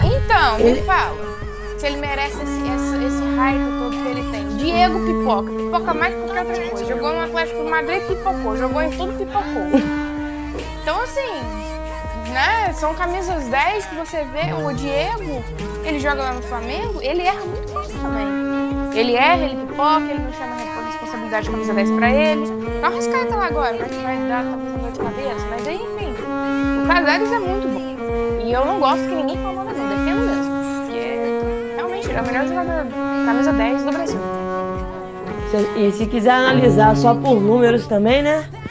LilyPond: \new Staff \with { instrumentName = "double bass" } { \time 4/4 \tempo 4 = 51 gis2 cis'2 | a4 ais2 c'4 | d'4 dis'2.~ | dis'16 dis4 gis2 cis'8.~ |
cis'16 c'8 d'8 dis'4 a4 ais8.~ | ais16 c'4 gis4 cis'4 c'8 ais16~ | ais16 c'4 cis'4 ais4 c'8. | cis'4 fis4 gis4 cis4 | }